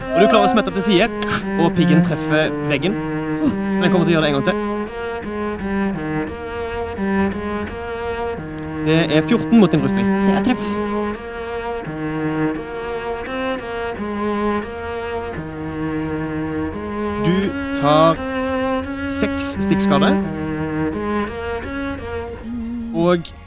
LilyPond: \new Staff \with { instrumentName = "cello" } { \time 4/4 \tempo 4 = 86 c'4 ais8 gis8 g8 f8 dis8 d8 | dis4 g4 gis4 ais8 gis8 | g8 dis8 ais4 g8 gis8 ais4 | dis2 g4 gis4 |
ais4 dis4 ais4 c'8 ais8 | gis4 ais4 dis2 | gis4 cis'4 c'4 cis'4 | g4 dis4 gis8 ais8 cis'8 ais8 | }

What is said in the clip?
Og du klarer å smette til side, og piggen treffer veggen. Så den kommer til å gjøre det en gang til. Det er 14 mot din rustning. Det er treff. Du tar seks stikkskade og